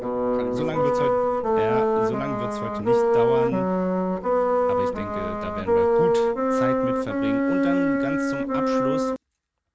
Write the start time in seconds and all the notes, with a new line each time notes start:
0.00 B2
0.73 B3
1.42 A3
2.11 G#3
2.84 A#3
3.50 F#3
4.22 B3
4.93 G#3
5.65 A#3
6.34 C4
7.07 C#4
8.47 C4